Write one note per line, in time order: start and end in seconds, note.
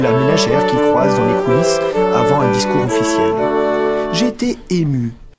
0.00 0.26 A3
0.00 0.48 E4
0.00 0.97 A4
0.00 0.48 C#5
0.26 0.50 G3
0.48 0.73 F#3
0.48 1.43 D4
0.48 0.93 D5
0.73 0.97 D3
0.93 1.20 G3
0.93 1.41 B4
1.01 1.94 G4
1.20 1.44 F#3
1.43 1.93 E3
1.43 1.91 E4
1.43 1.94 C5
1.91 2.40 F#3
1.91 2.87 D4
1.91 2.40 A4
2.40 2.88 G3
2.40 2.64 G4
2.40 2.86 B4
2.65 2.87 F#4
2.86 3.36 A3
2.86 4.33 A3
2.86 3.35 E4
2.86 3.34 C#5
3.37 4.33 D3
3.37 4.33 F#4
3.37 4.34 D5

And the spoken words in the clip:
la ménagère qu'il croise dans les coulisses avant un discours officiel. J'ai été ému